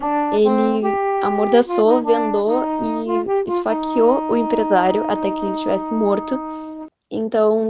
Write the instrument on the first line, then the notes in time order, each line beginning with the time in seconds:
saxophone
0.00 D4
0.42 C4
0.81 G4
1.64 F4
1.84 D#4
2.02 D4
2.44 D#4
3.04 F4
3.24 G4
3.44 F4
3.64 D#4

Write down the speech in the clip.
Ele amordaçou, vendou e esfaqueou o empresário até que ele estivesse morto. Então,